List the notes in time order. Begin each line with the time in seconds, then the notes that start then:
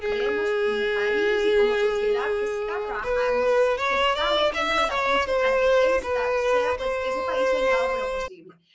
0.00 G#4
3.03 B4
3.77 C#5
4.15 D5
4.53 E5
4.90 C#5
5.26 C5
6.02 B4
6.78 C5